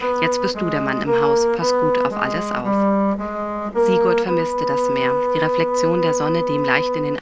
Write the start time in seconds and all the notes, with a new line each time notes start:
0.00 B3
0.55 G#3
1.05 A#3
1.59 B3
2.09 G#3
2.63 G3
3.18 G#3
3.73 A#3
4.26 B3